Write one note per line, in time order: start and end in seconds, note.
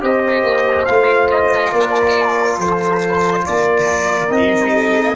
0.00 0.43 C4
0.00 0.86 G4
0.00 1.72 C5
0.00 0.85 D#5
0.43 0.86 A#3
0.85 1.72 A3
0.85 4.28 F4
0.85 1.28 F5
1.30 1.71 D#5
1.71 2.58 A#3
1.71 2.58 A#4
1.71 2.57 D5
2.58 3.43 F3
2.58 3.44 A4
2.58 3.45 C5
3.45 4.30 A#3
3.45 4.73 A#4
3.45 4.31 D5
4.28 5.14 C4
4.28 5.14 D#4
4.28 5.14 D#5
4.73 5.14 A4